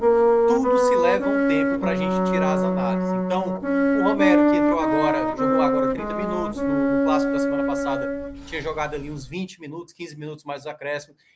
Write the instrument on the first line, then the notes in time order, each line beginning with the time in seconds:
bassoon
0.00 A#3
0.62 B3
1.18 C#4
1.81 F#3
3.61 C#4
4.17 D4
4.78 D#4
5.37 C4
5.96 G#3
6.54 C#4